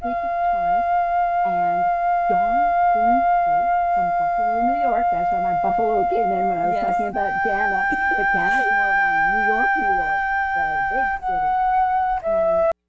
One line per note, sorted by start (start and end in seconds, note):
0.00 7.12 F5
7.12 11.19 G5
11.19 12.20 F#5
12.21 12.72 E5